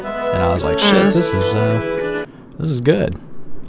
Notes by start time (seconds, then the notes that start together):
0.00 G#3 B3 B4 E5
0.57 A3 C#4 A4 C#5
0.87 D4
1.14 E3 E4 B4
1.43 B3
1.69 E4 G#4
2.00 D4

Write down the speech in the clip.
and I was like, shit, Mm. this is uh this is good.